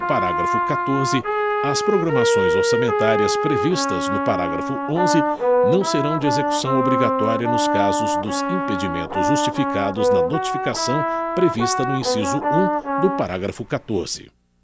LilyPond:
\new Staff \with { instrumentName = "trombone" } { \time 4/4 \tempo 4 = 145 f'2. gis'4~ | gis'4 ais'2 gis'4~ | gis'4 cis'2. | d'4 b4 e'4 d'4 |
c'2 d'2 | cis'2 d'4 cis'4 | b4 fis'4 e'2 | fis'4 b8 cis'8 d'4 cis'4 | }